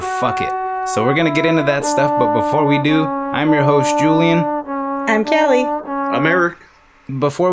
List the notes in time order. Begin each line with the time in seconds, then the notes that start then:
0.00 F#4
1.19 E4
1.81 D4
2.86 C#4
3.44 D4
4.64 C#4
5.23 D4
5.86 C#4